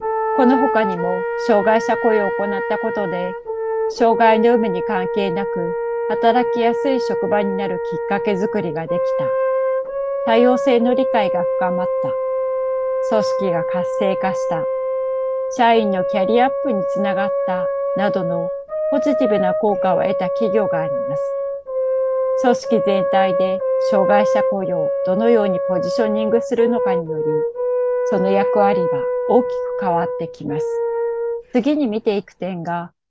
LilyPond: \new Staff \with { instrumentName = "horn" } { \time 4/4 \tempo 4 = 61 a'4 ais'2~ ais'8 a'8 | ais'1~ | ais'4 c''4 cis''4 c''4~ | c''1 |
cis''2. dis''4 | cis''2 c''4 cis''4 | c''4 cis''2 b'8 ais'8 | b'2. ais'4 | }